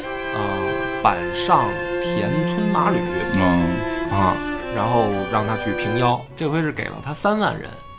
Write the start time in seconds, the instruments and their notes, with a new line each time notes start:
0.00 cello E4, viola G4, violin C5 G5
1.06 viola F4, cello F4, violin A5
2.04 cello F3
3.08 cello F4
3.58 cello E4
4.08 cello D4, violin D5
4.61 cello C4
5.10 cello B3, viola G4, violin G5
5.66 viola F4